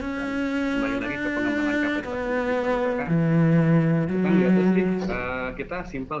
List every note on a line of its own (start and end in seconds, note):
0.00 1.02 C#4
1.02 2.03 D4
2.04 3.06 B3
3.07 4.07 E3
4.07 5.09 F#3